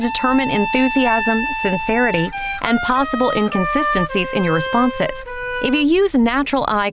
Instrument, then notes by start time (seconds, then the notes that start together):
oboe
0.00 A5
2.32 G5
2.62 F5
2.94 D#5
3.51 D5
4.09 C5
5.25 B4